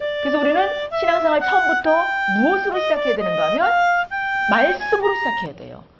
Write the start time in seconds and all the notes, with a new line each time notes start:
0.00 D5
0.90 E5
1.40 F#5
1.83 G5
2.73 D#5
2.95 D5
3.18 D#5
3.60 F5
4.10 G5
4.78 G#5
5.01 A#5